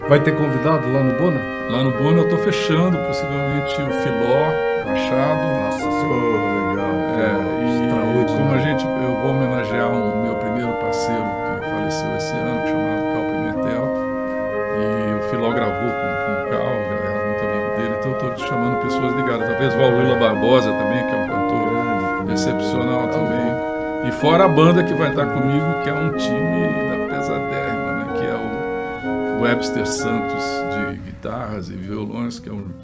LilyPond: <<
  \new Staff \with { instrumentName = "trumpet" } { \time 4/4 \tempo 4 = 62 dis''2. f''4 | g''4 gis''4 f''4 g''4~ | g''2 f''2 | g''2 dis''2 |
f''4 dis''2 f''4 | g''4 gis''4 f''4 fis''4~ | fis''4 gis''4 f''4 dis''4 | f''4 fis''2 f''4 | }
  \new Staff \with { instrumentName = "horn" } { \time 4/4 ais'4 c''2 cis''4~ | cis''4 c''4 ais'2~ | ais'4 c''2 ais'4~ | ais'2 c''2 |
cis''4 c''2 gis'4 | cis''4 c''4 ais'2~ | ais'4 gis'2.~ | gis'4 ais'4 gis'2 | }
  \new Staff \with { instrumentName = "trombone" } { \time 4/4 g'2 gis'2 | ais'4 dis'4 f'4 dis'4~ | dis'2. d'4 | dis'2. gis'4~ |
gis'2. f'4 | ais'4 dis'4 f'4 dis'4~ | dis'2 cis'4 gis4 | cis'2 dis'4 cis'4 | }
  \new Staff \with { instrumentName = "tuba" } { \time 4/4 dis'4 c'4 gis4 cis'4 | c'8 ais8 c'4 d'4 dis'4~ | dis'8 d'8 c'8 ais8 gis4 ais4 | dis4 dis'4 c'4 gis4 |
cis'4 gis2 cis'8 c'8 | ais4 c'4 d'4 dis'4~ | dis'4 c'4 cis'4 c'4 | cis'4 ais4 c'4 cis'4 | }
>>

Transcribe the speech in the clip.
Vai ter convidado lá no Bona? Lá no Bono eu estou fechando, possivelmente o Filó Machado. Nossa Senhora. Oh, legal. É, e como a gente, eu vou homenagear o meu primeiro parceiro que faleceu esse ano, chamado Cal Pimentel. E o Filó gravou com, com o Cal, era muito amigo dele, então eu estou chamando pessoas ligadas. Talvez Val Lula Barbosa também, que é um cantor Grande também, excepcional Tá também. louco. E fora a banda que vai estar comigo, que é um time da pesadérrima, né? Que é o Webster Santos de guitarras e violões, que é um,